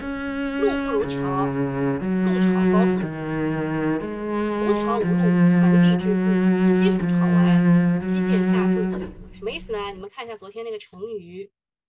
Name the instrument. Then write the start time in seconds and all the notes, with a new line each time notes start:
cello
0.00 C#4
1.03 C#3
2.00 F#3
3.01 D#3
4.00 G#3
5.03 F3
5.99 F#3
7.01 F3
8.00 F#3